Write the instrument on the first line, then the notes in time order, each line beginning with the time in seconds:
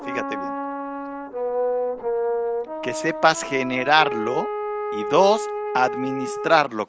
trombone
0.00 C#4
1.31 B3
2.01 A#3
2.66 D#4
3.31 E4
3.96 G#4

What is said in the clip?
fíjate bien, que sepas generarlo y dos, administrarlo